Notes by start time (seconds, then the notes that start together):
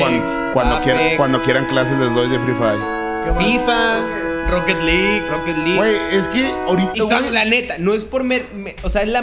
0.00 C#4 E4 A#4 E5
0.56 B3 D#4 B4 F#5
1.09 E4 G#5
1.66 D#4
2.24 C#4 C#5
2.77 A3 F#5
3.33 B3 D#4 B4
3.89 E3 E4 G#5
5.57 E4
6.39 D#4 F#4 F#5